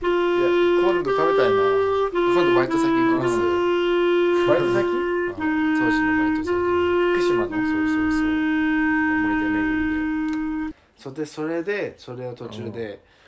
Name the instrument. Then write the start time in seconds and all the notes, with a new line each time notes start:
clarinet
0.01 F4
1.05 G4
2.12 F4
2.66 E4
3.19 F4
5.37 D#4
6.43 F4
7.48 D#4